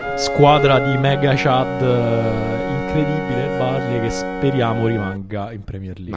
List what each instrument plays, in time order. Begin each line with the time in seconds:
0.00 bassoon C#3, horn C#4, viola G#4, trumpet F5
1.04 bassoon F#3, viola A#4, trumpet F#5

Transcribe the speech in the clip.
Squadra di mega Chad eh, incredibile il Barley che speriamo rimanga in Premier League.